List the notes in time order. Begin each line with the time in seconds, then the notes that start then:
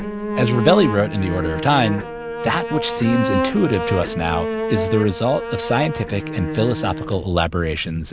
0.00 G#3
0.98 D#3
2.01 A#3
3.03 C4
3.52 A#3
4.06 A3
5.06 A#3
6.09 D#3